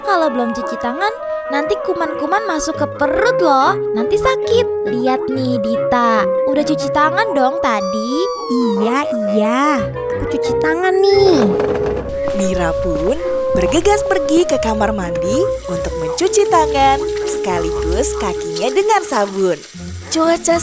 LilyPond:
\new Staff \with { instrumentName = "horn" } { \time 4/4 \tempo 4 = 100 cis''2 dis''4 cis''4~ | cis''4 c''4 gis'2~ | gis'4 cis''4 c''4 cis''4~ | cis''4. b'8 ais'4 dis''4 |
cis''8 b'8 ais'4 gis'2 | cis''2 c''4 cis''4 | dis''8 cis''8 c''4 cis''8 b'8 a'4 | gis'1 | }